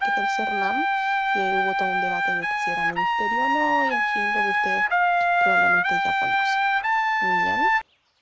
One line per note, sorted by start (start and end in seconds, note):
0.00 2.41 G5
2.41 2.91 G#5
2.95 3.90 A#5
3.90 4.89 G#5
4.90 5.83 F5
5.83 6.82 G5
6.83 7.82 A5